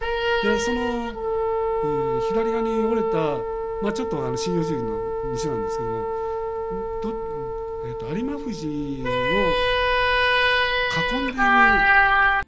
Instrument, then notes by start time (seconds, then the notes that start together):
oboe
0.01 A#4
1.13 A4
9.04 B4
11.37 G4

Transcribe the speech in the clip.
でその、うん、左側に折れた、まあ、ちょっとあの針葉樹林の道なんですけどもどえーと、有馬富士を囲んでいる